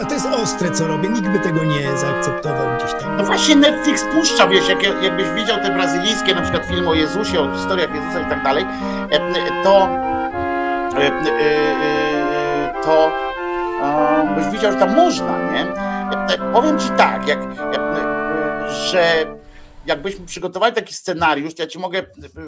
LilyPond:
<<
  \new Staff \with { instrumentName = "flute" } { \time 4/4 \tempo 4 = 99 gis'4 ais'4 c''4 d''4 | dis''2 c''4 cis''4 | dis''4 f''4 dis''4 cis''8 dis''8~ | dis''2. gis''4 |
g''4 f''4 g''2 | f''4 g''4 a''4 g''8 f''8 | e''4 d''2 c''4~ | c''4 d''2. | }
  \new Staff \with { instrumentName = "oboe" } { \time 4/4 dis'2 gis'8 c''8 gis'4 | g'4 ais'4 gis'4. g'8 | gis'1 | ais'4 gis'4. ais'8 c''4~ |
c''8 ais'8 gis'4 cis''4 c''4~ | c''8 b'8 c''4. a'8 d''8 b'8 | g'4 a'4 g'8 f'8 e'4~ | e'4 fis'2. | }
  \new Staff \with { instrumentName = "clarinet" } { \time 4/4 c'4 dis'2 f'4 | ais4 dis'2 cis'4 | dis'4 cis'4 c'4 cis'4~ | cis'4 c'2 f'4~ |
f'8 e'8 f'2 e'4 | f'4 g'4 f'4 d'4 | c'2 b4 g4~ | g4 a2. | }
  \new Staff \with { instrumentName = "bassoon" } { \time 4/4 gis4 g4 gis4 f4 | dis4 g4 gis4 ais4 | c'4 cis'4 gis8 fis8 f4 | fis4 gis4. g8 f4 |
c'4 cis'4 c'8 ais8 c'4 | d'4 e'4 f'4 b8 g8 | c'4 f4 g4 c4~ | c4 d2. | }
>>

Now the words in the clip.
A to jest ostre, co robię, nikt by tego nie zaakceptował gdzieś tam. No właśnie Netflix puszcza, wiesz, jak, jakbyś widział te brazylijskie na przykład filmy o Jezusie, o historiach Jezusa i tak dalej, e, to e, e, e, to e, byś widział, że tam można, nie? E, Powiem ci tak, jak, e, że jakbyśmy przygotowali taki scenariusz, to ja ci mogę, e,